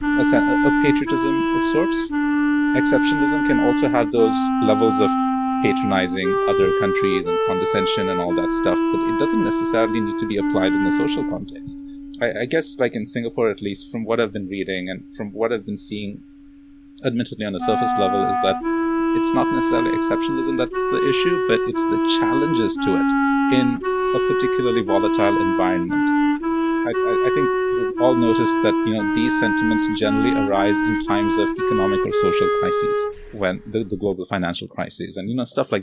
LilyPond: \new Staff \with { instrumentName = "clarinet" } { \time 4/4 \tempo 4 = 58 d'4 e'4 d'2 | c'2 g'4 a'4 | e'2 d'4 cis'4~ | cis'1~ |
cis'4 b4 e'2 | fis'4 e'4 cis'4 fis'4 | e'4 d'8 e'8 fis'4 e'4 | dis'4 cis'8 dis'8 e'8 fis'8 gis'4 | }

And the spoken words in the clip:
a, a patriotism of sorts. Exceptionalism can also have those levels of patronizing other countries and condescension and all that stuff, but it doesn't necessarily need to be applied in a social context. I, I guess, like in Singapore at least, from what I've been reading and from what I've been seeing, admittedly on a surface level, is that it's not necessarily exceptionalism that's the issue, but it's the challenges to it in a particularly volatile environment. I, I, think we've all noticed that you know these sentiments generally arise in times of economic or social crises, when the, the global financial crisis and you know stuff like